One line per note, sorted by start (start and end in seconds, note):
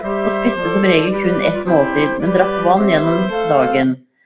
0.00 0.54 G3
0.00 0.59 G4
0.00 1.12 C5
0.00 0.55 E5
0.54 1.09 F3
0.54 1.10 A4
0.54 1.65 D5
1.10 1.64 G3
1.10 1.50 G4
1.10 1.65 B4
1.51 1.65 F4
1.64 2.19 C3
1.64 2.20 E4
1.64 2.20 G4
1.64 2.19 C5
2.19 2.76 G3
2.19 3.27 G4
2.19 2.75 B4
2.19 2.73 D5
2.75 3.01 C4
2.75 3.83 C5
2.75 3.30 E5
3.01 3.28 B3
3.27 3.82 A3
3.27 3.82 A4
3.27 3.83 F5